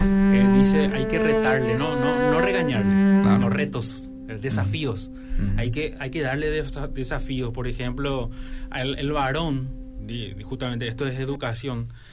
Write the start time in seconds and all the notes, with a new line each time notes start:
0.00 G3
0.90 A3
1.79 B3
2.74 G3
3.64 C4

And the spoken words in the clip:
eh, dice hay que retarle, no, no, no regañarle, Claro. sino retos, eh, desafíos. Hay que, hay que darle desa- desafíos. Por ejemplo, al, el varón, justamente esto es educación.